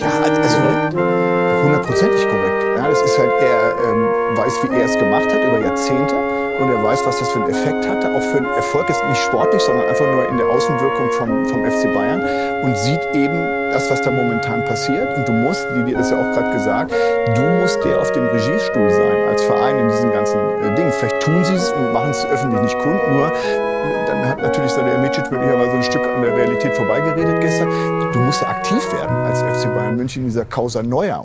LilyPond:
<<
  \new Staff \with { instrumentName = "trumpet" } { \time 4/4 \tempo 4 = 64 g''4 f''4 dis''4 f''4 | cis''4 dis''4 f''2 | fis''4 f''4 dis''4 cis''4 | dis''4 f''2.~ |
f''4 fis''4 f''4 dis''4~ | dis''2 e''4 fis''4 | dis''4 gis''4 fis''4 dis''4 | e''4 dis''8 cis''4. b'4 | }
  \new Staff \with { instrumentName = "horn" } { \time 4/4 ais'4 a'4 ais'4 c''4 | ais'4 gis'2.~ | gis'4. ais'8 c''4 ais'4 | gis'1~ |
gis'2 cis''2 | c''2 cis''2 | b'2 cis''4 b'4~ | b'2~ b'8 ais'8 fis'4 | }
  \new Staff \with { instrumentName = "trombone" } { \time 4/4 d'4 c'4 g'4 f'4~ | f'4 dis'4 cis'4 f'4 | dis'4 f'2. | dis'4 cis'2.~ |
cis'4 dis'4 ais'2 | gis'2. fis'4~ | fis'4 e'8 dis'8 cis'4 fis'4 | e'4 gis'4 fis'8. e'16 dis'4 | }
  \new Staff \with { instrumentName = "tuba" } { \time 4/4 dis4 f4 g4 a4 | ais4 c'4 cis'2 | c'4 cis'4 a4 ais4 | c'4 cis'2 cis4 |
cis'4 c'4 ais8 gis8 fis4 | gis2 cis'4 ais4 | b8 ais8 gis4 ais4 b4 | gis4 e4 fis4 b,4 | }
>>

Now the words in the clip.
Ja, also Korrekt? hundertprozentig korrekt. Ja, das ist halt, er ähm, weiß, wie er es gemacht hat über Jahrzehnte und er weiß, was das für einen Effekt hatte, auch für einen Erfolg, ist nicht sportlich, sondern einfach nur in der Außenwirkung vom, vom FC Bayern und sieht eben das, was da momentan passiert. Und du musst, die dir das ja auch gerade gesagt, du musst der auf dem Regiestuhl sein als Verein in diesen ganzen äh, Dingen. Vielleicht tun sie es und machen es öffentlich nicht kund, nur dann hat natürlich Salih Micic möglicherweise ein Stück an der Realität vorbeigeredet gestern. Du musst ja aktiv werden als FC Bayern München in dieser Causa Neuer.